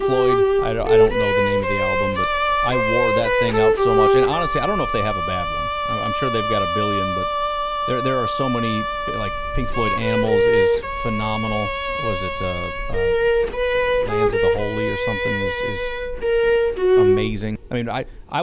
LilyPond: \new Staff \with { instrumentName = "viola" } { \time 4/4 \tempo 4 = 111 g'4. a'8 b'4 c''4 | d''4 c''4 b'8 a'8 g'4 | d''1~ | d''1~ |
d''2 cis''8 b'8 ais'4 | cis''1 | ais'4 b'4 gis'8 ais'8 b'4~ | b'2 ais'4 fis'4 | }